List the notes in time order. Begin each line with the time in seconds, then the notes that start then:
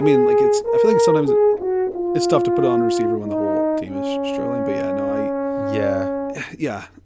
0.00 G#4
0.64 A#4
1.24 G#4
1.60 F#4
1.94 F4
3.21 D#4
3.84 C#4